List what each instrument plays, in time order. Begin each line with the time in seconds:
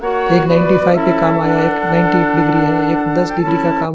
0.00 bassoon A#3, clarinet F#4, oboe C#5, flute F#5
0.45 bassoon B3, oboe B4, flute D5
0.91 bassoon C#4, clarinet E4, oboe A4, flute E5
1.40 clarinet D4, bassoon D4, flute F#5
3.28 flute G5
3.38 bassoon C#4, clarinet E4, flute A5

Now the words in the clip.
तो एक 95 पे काम आया, एक 90 डिग्री है, एक 10 डिग्री का काम